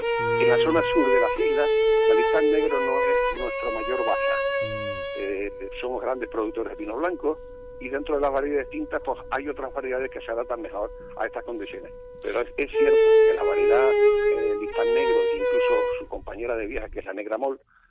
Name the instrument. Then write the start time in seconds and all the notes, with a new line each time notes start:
violin
0.00 A#4
0.69 B4
1.38 A4
2.68 B4
3.36 C#5
5.35 B4
12.72 A4
13.38 G#4
14.71 A#4
15.38 B4